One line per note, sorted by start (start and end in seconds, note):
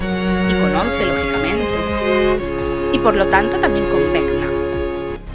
0.00 0.80 F#3
0.00 0.81 A#4
0.00 1.58 C#5
0.00 0.80 F#5
0.80 1.60 C#4
0.80 2.01 G#4
0.80 1.56 F5
1.56 2.39 G#3
1.56 2.38 C5
1.56 2.36 D#5
2.01 2.39 F#4
2.37 5.16 C#3
2.37 5.16 F4
2.37 5.16 C#5
2.44 5.16 G#4